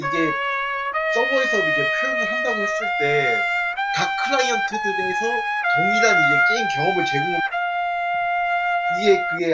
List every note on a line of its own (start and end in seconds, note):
0.02 0.93 C#5
0.93 2.80 D#5
2.80 3.74 F5
3.76 4.70 G5
4.71 5.63 G#5
5.63 6.55 F5
6.55 7.49 G5
7.51 9.39 F5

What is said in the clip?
이게 서버에서 이제 표현을 한다고 했을 때각 클라이언트들에서 동일한 이제 게임 경험을 제공을 이게 그게